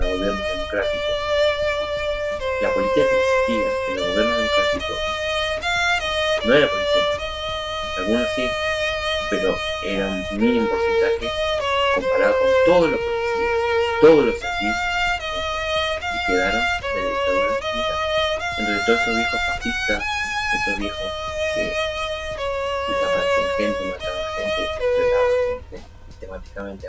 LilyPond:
\new Staff \with { instrumentName = "violin" } { \time 4/4 \tempo 4 = 75 dis''4 d''2 c''4~ | c''4 d''4 dis''4 f''8 dis''8 | d''4 dis''2.~ | dis''4 ais'4 dis''8 cis''8 c''4 |
ais'2 f''4 dis''4 | f''4 cis''4 dis''4 f''4~ | f''8 fis''8 gis''4 dis''2 | cis''2 dis''4 b'4 | }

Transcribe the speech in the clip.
a gobiernos democráticos, la policía que existía en los gobiernos democráticos no era policía nueva. Algunos sí, pero era un mínimo porcentaje comparado con todos los policías, todos los servicios de inteligencia que quedaron de la dictadura militar. Entonces todos esos viejos fascistas, esos viejos que desaparecían gente, mataban gente, violaban gente, sistemáticamente